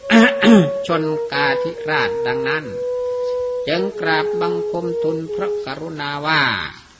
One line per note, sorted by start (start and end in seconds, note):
0.00 0.87 C#5
0.87 1.31 A#4
1.31 1.74 B4
1.74 2.61 A#4
2.61 3.71 B4
3.73 3.91 A#4
3.91 4.79 G#4
4.80 5.24 A#4
5.25 5.69 G#4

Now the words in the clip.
ชนกาธิราชดังนั้นจึงกราบบังคมทุนพระกรุณาว่า